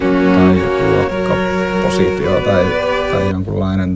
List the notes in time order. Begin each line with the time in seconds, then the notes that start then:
0.00 F#3 A#3 C#4 F#4
0.53 A#3 C#4 F#4 C#5
1.09 F#3 F#4 A#4
2.21 B3 B4 D5
2.76 G4